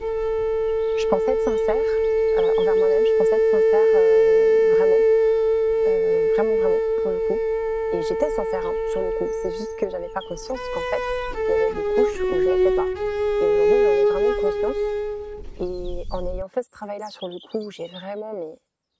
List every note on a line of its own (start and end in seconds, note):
0.00 10.54 A4
10.54 11.34 B4
11.34 11.73 A4
11.73 12.14 G#4
12.15 12.95 F#4
12.95 15.38 G#4